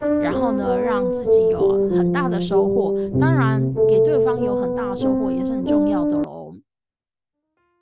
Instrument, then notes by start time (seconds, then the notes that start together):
tuba
0.01 D4
0.33 C4
0.63 B3
1.25 A3
1.59 G3
1.89 F3
2.49 G3
3.13 C3
3.76 A3
4.37 B3
5.01 C4
5.66 D4